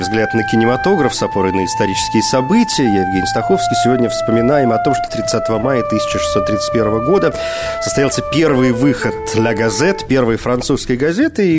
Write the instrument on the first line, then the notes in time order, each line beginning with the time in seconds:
flute
0.00 G5
1.16 A5
2.83 G5
3.40 F5
3.94 E5
4.51 F5
5.08 E5
5.63 D5
7.31 E5
8.12 D5
8.44 C5
8.70 B4
8.98 A4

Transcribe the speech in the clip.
взгляд на кинематограф с опорой на исторические события. Я Евгений Стаховский. Сегодня вспоминаем о том, что 30 мая 1631 года состоялся первый выход «Ля Газет», первой французской газеты,